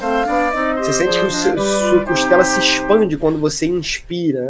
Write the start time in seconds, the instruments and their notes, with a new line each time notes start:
0.00 bassoon A3, clarinet C4, oboe C5, flute F5
0.24 bassoon B3, clarinet D4, oboe D5
0.50 bassoon C4, clarinet D#4, flute D#5
0.75 clarinet G4, oboe C5
1.03 bassoon F3, clarinet G#4, flute D5
1.29 clarinet D4, flute D#5
1.41 flute F5
1.54 bassoon G3, clarinet G4, oboe B4, flute D5
1.79 clarinet F4
2.05 bassoon C3, clarinet D#4, oboe G4, flute C5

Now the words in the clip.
Você sente que o seu, sua costela se expande quando você inspira.